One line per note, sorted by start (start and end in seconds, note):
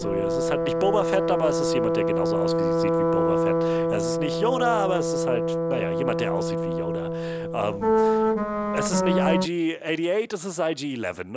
0.00 7.78 E3
7.80 8.34 A3
8.34 8.90 G#3
8.91 9.46 F#3